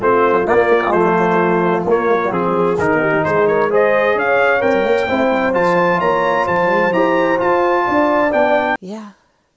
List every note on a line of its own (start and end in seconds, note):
0.00 0.47 A3
0.00 0.45 C4
0.00 2.53 F4
0.00 0.47 C5
0.45 0.92 A#3
0.45 0.92 D5
0.52 0.92 A#3
0.92 1.84 F3
0.92 1.86 A3
0.92 1.84 C5
1.84 2.30 A#3
1.84 2.32 C#5
2.30 2.77 F3
2.30 2.76 C4
2.30 2.78 G#4
2.53 2.99 G#4
2.78 3.24 D#3
2.78 3.70 D#4
2.78 3.24 A#4
3.00 3.23 G4
3.24 4.15 G#3
3.24 3.48 G#4
3.24 3.47 C5
3.47 3.70 A#4
3.47 3.70 C#5
3.70 4.60 G#4
3.70 4.16 C5
3.70 4.18 D#5
4.15 4.61 C#4
4.15 5.08 C#5
4.15 4.61 F5
4.60 4.83 C4
4.60 5.06 A#4
4.60 5.54 G5
4.83 5.07 A#3
5.08 5.55 C4
5.08 5.53 E4
5.08 5.99 C5
5.53 6.00 F3
5.53 6.91 F4
5.53 6.00 A5
5.99 6.46 A#3
5.99 6.45 C#5
5.99 6.46 A#5
6.45 6.92 F3
6.45 7.84 C5
6.45 6.93 A5
6.92 7.39 E4
6.92 7.37 G4
6.92 7.39 A#5
7.37 8.30 F4
7.37 7.87 F4
7.37 8.32 A5
7.86 8.33 D4
7.86 8.76 D5
8.32 8.76 B3
8.32 8.76 D4
8.32 8.76 G5